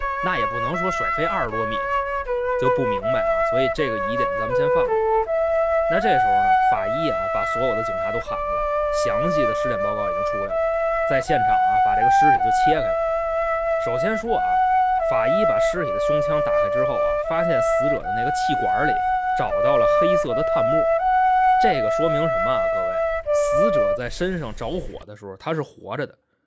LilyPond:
\new Staff \with { instrumentName = "flute" } { \time 4/4 \tempo 4 = 80 cis''4 e''4 cis''4 b'4 | e''4 cis''4 b'8 a'8 e''4 | fis''4 e''2 d''4~ | d''2 e''4 fis''4 |
g''8 fis''8 e''2 fis''4 | e''4 d''2 e''4 | fis''2 d''4 e''4 | fis''4 e''2 d''4 | }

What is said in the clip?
那也不能说甩飞二十多米啊！就不明白啊。所以这个疑点咱们先放着。那这时候呢，法医啊把所有的警察都喊过来，详细的尸检报告已经出来了，在现场啊把这个尸体就切开了。首先说啊，法医把尸体的胸腔打开之后啊，发现死者的那个气管里找到了黑色的炭末，这个说明什么啊？各位，死者在身上着火的时候他是活着的，